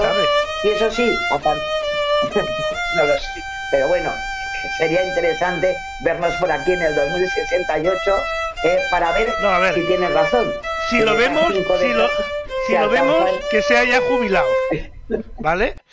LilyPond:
\new Staff \with { instrumentName = "violin" } { \time 4/4 \tempo 4 = 130 d''4 dis''4 f''4 dis''4 | d''4 dis''4 f''4 g''4~ | g''1~ | g''4. f''8 g''2~ |
g''4 e''4. f''8 g''8 f''8 | e''4 d''2 e''4 | f''8 e''8 d''2 c''4~ | c''4 d''4 b'4 c''4 | }